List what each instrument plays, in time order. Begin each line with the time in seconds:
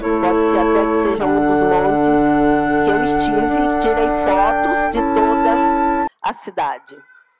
0.00 bassoon A3, clarinet E4, oboe A4, flute C#5
1.17 bassoon D3, clarinet D4, flute F#5
3.47 bassoon D4
4.35 flute G5
4.92 bassoon C#4, clarinet E4, flute A5